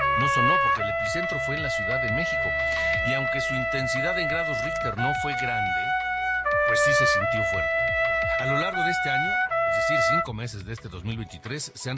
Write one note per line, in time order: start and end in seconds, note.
0.00 0.76 C#5
0.78 4.96 E5
4.96 6.44 F#5
6.44 7.20 D5
7.20 8.72 E5
8.73 9.49 F#5
9.49 10.25 E5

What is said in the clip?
no sonó porque el epicentro fue en la Ciudad de México. Y aunque su intensidad en grados Richter no fue grande, pues sí se sintió fuerte. A lo largo de este año, es decir, cinco meses de este 2023, se han